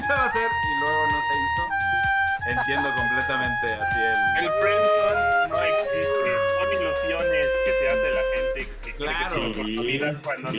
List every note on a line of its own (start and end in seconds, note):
0.00 0.31 G#5
0.31 1.69 A#5
1.69 2.38 G5
2.39 3.77 G#5
3.78 4.43 G5
4.43 5.12 D#5
5.12 5.47 F5
5.49 5.84 D#5
5.84 7.19 C#5
7.19 8.57 C5